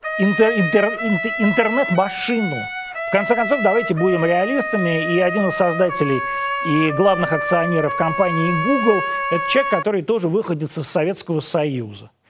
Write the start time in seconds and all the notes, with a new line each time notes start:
0.03 D#5
0.97 E5
1.94 F#5
2.94 E5
3.96 D#5
5.88 C#5
6.88 D5
7.86 C#5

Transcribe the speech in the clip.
интер, интер, интер, интернет-машину, в конце концов, давайте будем реалистами. И один из создателей и главных акционеров компании Google– это человек, который тоже выходит из Советского Союза.